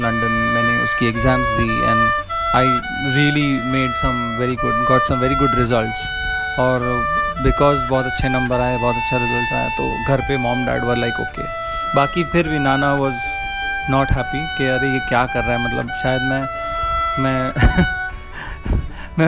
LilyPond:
\new Staff \with { instrumentName = "oboe" } { \time 4/4 \tempo 4 = 106 d''2 cis''4 d''4 | e''4 fis''4 e''2 | d''4 e''4 fis''2 | d''4 e''4 fis''8 g''8 a''4~ |
a''2 g''4 fis''4 | e''2 fis''4 g''4~ | g''4 fis''2 g''4 | fis''4 e''2 fis''4 | }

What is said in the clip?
London मैंने उसकी exams the and I really made some very good got some very good results और बिकॉज़ बहुत अच्छे नंबर आए बहुत अच्छा रिज़ल्ट आया तो घर पे mom dad were like okay बाकी फिर भी नाना वॉज़ नॉट हैप्पी कि अरे ये क्या कर रहा है? मतलब शायद मैं मैं मैं